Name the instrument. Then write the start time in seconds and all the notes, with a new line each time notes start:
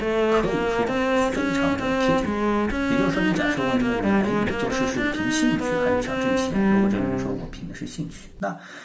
cello
0.00 A3
0.44 A#3
0.87 C4
1.35 C#4
1.78 C4
2.25 G#3
2.70 C#4
3.13 D#4
3.37 D4
3.57 C4
3.80 A#3
4.03 G3
4.24 G#3
4.49 A#3
4.70 C4
4.96 D4
5.15 D#4
5.59 B3
6.06 C4
6.53 G3
6.93 C3